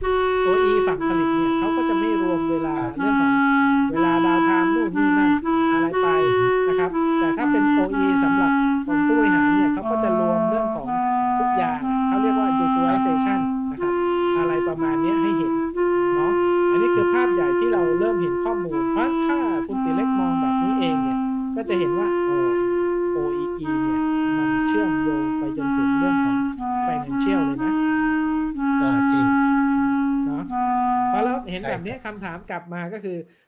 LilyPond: \new Staff \with { instrumentName = "clarinet" } { \time 4/4 \tempo 4 = 61 fis'4 e'2 cis'4 | e'4 d'8 e'8 fis'4 e'8 d'8 | cis'4 d'4 a4 b4 | c'2 f'4 e'4 |
f'2. e'4 | c'2 f'2 | dis'2 cis'4 b8 cis'8 | dis'4 cis'2 b4 | }